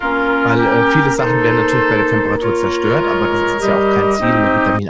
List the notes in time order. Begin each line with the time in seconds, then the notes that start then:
0.00 A#3 C#4 F4 A#4
0.57 G4
1.17 D#4 A4 C5
2.40 F4 A#4 C#5
2.99 G#3
3.58 G3 G4 D#5
4.18 C4 D#4 G4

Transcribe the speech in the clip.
Mhm. Weil äh, viele Sachen werden natürlich bei der Temperatur zerstört, aber das ist ja auch kein Ziel, eine Vitamin